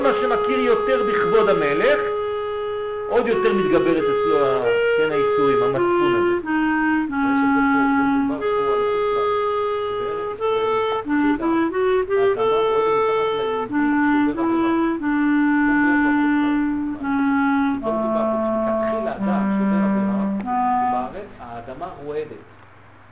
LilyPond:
\new Staff \with { instrumentName = "clarinet" } { \time 4/4 \tempo 4 = 91 gis'1~ | gis'4 fis'4 gis'4 ais'8. gis'16~ | gis'8. f'4 dis'4 cis'4~ cis'16~ | cis'8. gis'2. a'16~ |
a'8. d'8 e'8 fis'8 g'8 a'4~ a'16~ | a'8. d'4 e'4 d'4~ d'16~ | d'4.~ d'16 cis'4~ cis'16 a4~ | a4 g2 b4 | }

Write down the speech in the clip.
מה שמכיר יותר בכבוד המלך, עוד יותר מתגברת אצלו כן, האיסורים, המצפון הזה. ויש הבדל פה, זה מדובר פה על חוץ לארץ. כי בארץ ישראל, מלכתחילה, האדמה רועדת מתחת ליהודי כשעובר עבירה. הוא מדבר פה על חוץ לארץ, מזמן. כי פה לא מדובר פה, כשמלכתחילה אדם שעובר עבירה, כשהוא בארץ, האדמה רועדת.